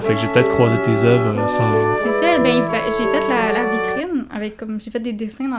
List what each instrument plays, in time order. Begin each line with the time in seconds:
0.00 tuba A3, trombone C#4, horn A4, trumpet E5
0.37 tuba G3
0.67 tuba F#3, horn G4
1.33 tuba B3, trombone D4, horn F#4, trumpet D5
1.69 tuba A3
1.99 tuba G#3, trombone E4, horn B4
2.38 tuba E3
2.66 tuba A3, horn A4, trumpet C#5
3.02 tuba G3
3.35 tuba F#3, trombone F#4, trumpet D5